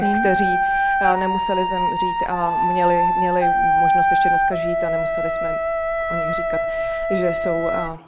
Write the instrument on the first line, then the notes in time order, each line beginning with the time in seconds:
flute
0.00 G5
1.13 A#5
2.29 A5
3.40 G5
4.50 E5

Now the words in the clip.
těch, kteří eh, nemuseli zemřít a měli, měli možnost ještě dneska žít a nemuseli jsme o nich říkat, že jsou a,